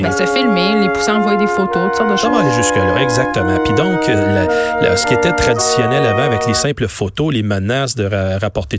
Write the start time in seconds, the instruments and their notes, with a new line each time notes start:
0.00 tuba C#4, trombone C#4, horn G#4, trumpet F5
1.10 trombone F4
1.67 horn A#4, trumpet F#5
2.22 tuba D4, horn B4, trumpet G#5
3.34 tuba D#4, horn A#4, trumpet F#5
3.88 trombone D#4
4.44 tuba A#3, trumpet F5
5.03 trombone D4
5.55 trombone F#4, trumpet D#5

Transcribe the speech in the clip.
Ben, se filmer, les pousser à envoyer des photos, toutes sortes de Ça choses. va aller jusque-là, exactement. Puis donc, euh, la- la- ce qui était traditionnel avant avec les simples photos, les menaces de ra- rapporter